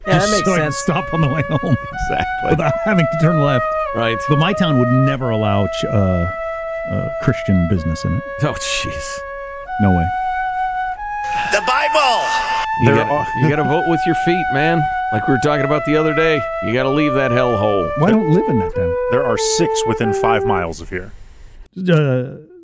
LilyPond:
\new Staff \with { instrumentName = "flute" } { \time 4/4 \tempo 4 = 93 dis''4 cis''2 fis''4 | e''4 dis''4 cis''4 dis''4 | e''1 | cis''2. fis''4~ |
fis''4 gis''4 a''2~ | a''4 fis''2. | e''2 d''2 | a'4 b'4 a'4 g'4 | }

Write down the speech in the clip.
Yeah, that Just makes so I can sense. stop on the way home Exactly. without having to turn left. Right. But my town would never allow ch- uh, uh, Christian business in it. Oh, jeez. No way. The Bible. You There gotta, are- you gotta vote with your feet, man. Like we were talking about the other day. You got to leave that hell hole. Why don't live in that town? There are six within five miles of here. Uh,